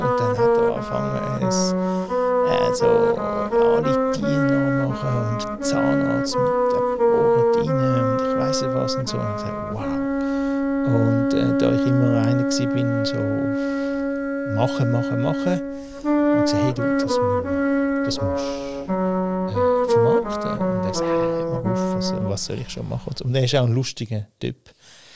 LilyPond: \new Staff \with { instrumentName = "bassoon" } { \time 4/4 \tempo 4 = 86 b8 ais8 gis4 fis4 b4 | ais8 gis8 ais8 c'8 cis'4 gis4 | cis'4 b4 ais4 c'4~ | c'4 gis4 cis'2~ |
cis'1~ | cis'2. d'4 | cis'8 b8 cis'4 cis4 fis4 | b8 ais8 gis8 fis8 e4 fis4 | }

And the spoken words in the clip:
Und dann hat er angefangen, es also alle Tiere nachmachen und Zahnarzt mit der bohrt rein und ich weiß nicht was und so. Und ich gesagt, wow. Und äh, da ich immer einer bin, so auf machen, machen, machen, habe ich gesagt, hey du, das, müssen wir, das musst äh, vermarkten. Und er hey, hör mal auf, was, was soll ich schon machen? Und er ist auch ein lustiger Typ.